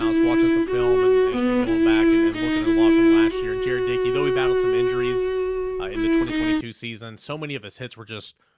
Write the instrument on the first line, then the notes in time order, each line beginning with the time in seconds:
viola
0.00 E4
0.67 F#4
1.32 B3
1.66 E4
2.34 D#4
2.65 E4
3.30 F#4
5.95 E4
6.29 D#4